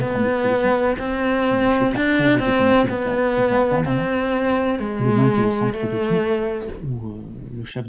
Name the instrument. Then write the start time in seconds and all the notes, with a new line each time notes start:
cello
0.00 B3
0.98 C4
1.96 D4
2.39 C4
2.89 B3
3.84 C4
4.79 G#3
5.73 A3